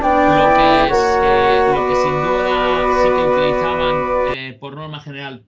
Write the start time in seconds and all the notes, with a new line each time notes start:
0.00 B3 D4 D5 G5
0.43 E4
0.87 A#3 F#4 C#5 F#5
1.72 B3 B4 D5